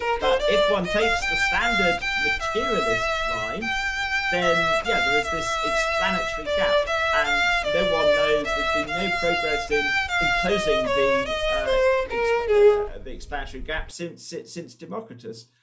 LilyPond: \new Staff \with { instrumentName = "violin" } { \time 4/4 \tempo 4 = 149 ais'8 c''8 d''4 dis''8 f''8 g''4 | f''4 g''4 e''2~ | e''4 g''2 e''4 | f''4 e''2. |
d''4 e''4 f''4 d''4~ | d''4 e''4 f''2 | g''4 f''4 dis''4 cis''4 | dis''4 c''4 ais'4 gis'4 | }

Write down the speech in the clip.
But if one takes the standard materialist line, then yeah, there is this explanatory gap and no one knows. There's been no progress in in closing the uh, exp- uh, the explanatory gap since since Democritus.